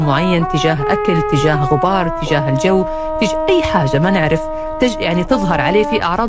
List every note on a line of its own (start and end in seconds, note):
0.00 0.38 E4
0.40 0.77 F#4
0.78 1.52 G#4
1.52 1.89 F#4
1.89 2.26 E4
2.28 5.27 D#4
5.27 6.02 D4